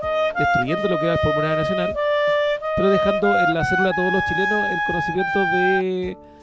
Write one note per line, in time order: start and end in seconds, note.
0.00 0.32 D#5
0.33 0.66 F5
0.66 1.94 D#5
1.94 2.59 D5
2.60 3.21 D#5
3.21 3.53 F5
3.57 3.89 F#5
3.89 5.17 G#5
5.17 5.81 G5